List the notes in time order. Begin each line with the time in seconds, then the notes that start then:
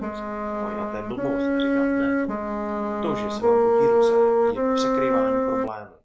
0.00 G#3
1.16 C#4
2.27 G#3
3.41 A#3
4.54 C4